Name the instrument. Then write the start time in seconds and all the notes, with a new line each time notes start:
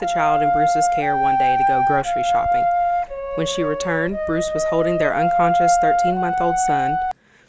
flute
0.00 F5
1.01 G5
2.03 F5
3.07 C#5
4.10 D#5
5.10 F5
6.11 F#5